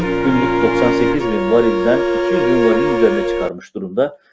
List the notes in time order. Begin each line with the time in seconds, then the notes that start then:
0.00 A#2 C#4 F4 A#4
1.17 A#3 F4 A#4 C#5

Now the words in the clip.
günlük 98 bin varilden 200 bin varilin üzerine çıkarmış durumda.